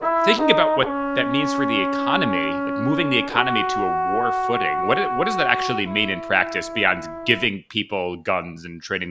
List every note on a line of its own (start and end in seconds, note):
0.02 0.39 E4
0.39 0.80 D#4
0.84 3.34 C#4
3.36 5.84 F#4
5.84 7.48 E4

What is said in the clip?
thinking about what that means for the economy, like moving the economy to a war footing, what, what does that actually mean in practice beyond giving people guns and training